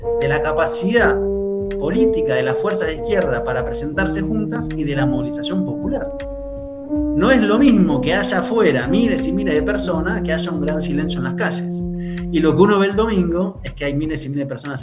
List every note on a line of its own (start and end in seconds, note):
0.02 0.99 A#3
0.99 1.93 G3
1.93 2.91 A3
2.96 3.92 A#3
3.92 4.90 D#3
4.93 5.91 D4
5.92 6.87 C#4
6.87 7.86 D4
7.88 8.85 B3
8.85 9.82 C4
9.82 12.74 F3